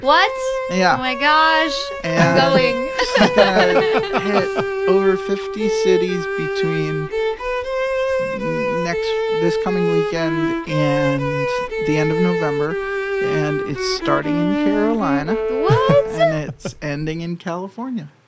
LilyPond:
\new Staff \with { instrumentName = "violin" } { \time 4/4 \tempo 4 = 118 c''2 cis''2 | c''2 b'4 a'4 | g'2. a'4 | g'2 a'8 b'8 c''4~ |
c''8 b'4 a'4. gis'4 | e'4 c''4 b'4 a'4~ | a'4 g'2 fis'8 e'8 | d'4. cis'8 a2 | }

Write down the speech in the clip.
What? Yeah. Oh my gosh. And- I'm going. She's gonna hit over 50 cities between next this coming weekend and the end of November and it's starting in Carolina what? and it's ending in California.